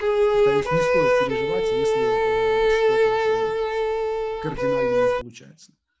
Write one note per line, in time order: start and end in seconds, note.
0.00 0.65 G#4
0.65 1.29 B4
1.29 4.55 A4
4.56 5.21 B4